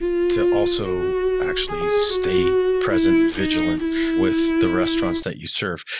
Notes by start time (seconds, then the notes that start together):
0.01 F4
0.83 F#4
1.68 G#4
2.10 F#4
2.90 E4
3.37 D#4
3.79 E4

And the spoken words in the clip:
to also actually stay present, vigilant with the restaurants that you serve.